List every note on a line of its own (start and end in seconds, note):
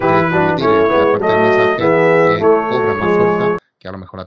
0.00 0.60 E3
0.00 0.32 E4
0.00 0.30 G4
0.00 0.59 B4
0.31 0.60 D4
0.31 0.59 F#4
0.59 0.91 A3
0.59 0.88 C#4
0.59 1.19 E4
0.59 1.20 C#5
0.88 1.17 G#3
0.88 1.18 B3
1.17 1.77 F#3
1.17 1.79 A3
1.17 1.79 F#4
1.17 1.79 D#5
1.78 2.38 E3
1.78 2.38 B3
1.78 2.38 G#4
1.78 2.39 E5
2.38 2.98 A3
2.38 2.99 A3
2.38 2.68 E4
2.38 3.58 C#5
2.69 2.99 F#4
2.99 3.58 F3
2.99 3.58 G#3
2.99 3.58 G#4